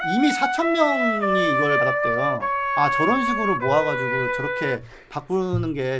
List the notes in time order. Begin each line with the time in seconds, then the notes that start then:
0.00 F#5
0.61 E5
1.21 D5
2.41 C#5
3.61 B4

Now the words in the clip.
이미 4천 명이 이걸 받았대요. 아 저런 식으로 모아가지고 저렇게 바꾸는 게